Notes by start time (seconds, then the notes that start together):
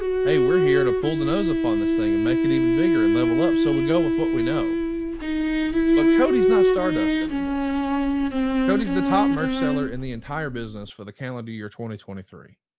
0.00 F#4
1.02 E4
5.21 D#4
5.73 E4
6.25 F#4
6.76 D#4
7.29 C#4
8.31 C4
8.86 C#4
9.37 C4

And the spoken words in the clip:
hey, we're here to pull the nose up on this thing and make it even bigger and level up. So we go with what we know. But Cody's not Stardust anymore. Cody's the top merch seller in the entire business for the calendar year 2023.